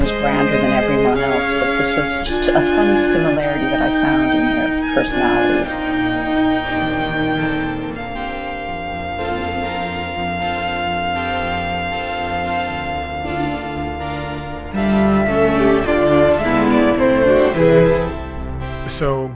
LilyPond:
<<
  \new Staff \with { instrumentName = "violin" } { \time 4/4 \tempo 4 = 106 dis''2 f''2 | gis''2 g''2~ | g''8 gis''4. g''2~ | g''2 f''2~ |
f''1~ | f''1~ | f''2 e''2 | d''4 e''8 d''8 c''4 b'4 | }
  \new Staff \with { instrumentName = "violin" } { \time 4/4 c''2 cis''2 | ais'1~ | ais'1~ | ais'1~ |
ais'1~ | ais'1~ | ais'2. a'8 g'8 | f'4 e'4. fis'8 gis'4 | }
  \new Staff \with { instrumentName = "viola" } { \time 4/4 gis'1 | f'2 dis'2~ | dis'4 f'4 dis'2~ | dis'2 d'2~ |
d'1~ | d'1~ | d'2. cis'4 | d'4 b4 c'8 d'8 e'4 | }
  \new Staff \with { instrumentName = "cello" } { \time 4/4 gis2 cis'2 | d'2 dis'2~ | dis'4 d'4 dis'2 | dis2 ais2~ |
ais1~ | ais1~ | ais2 g4 a4 | d4 gis4 a4 e4 | }
>>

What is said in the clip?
was grander than everyone else. But this was just a funny similarity that I found in their personalities. So,